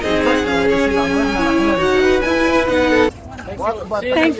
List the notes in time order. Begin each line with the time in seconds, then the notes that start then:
0.00 C4 D#4 G#4 D#5
0.25 F5
0.34 F#5
0.43 C#4 F5
0.69 C#5
0.90 G#5
1.37 E4 C#5
1.76 D#4 F#4 F#5
2.02 B4
2.21 E4 G#5
2.67 B3 D#4 F#5
2.90 A4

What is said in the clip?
يتذكروا هذا الشيء لأنه نحن رح نرجع. Thank